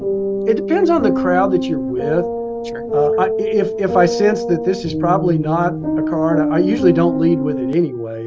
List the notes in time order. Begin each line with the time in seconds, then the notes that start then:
0.00 G3
0.98 C4
1.98 A#3
2.88 A3
3.88 A#3
4.85 D#3
5.83 D#4
6.29 D4
6.77 C4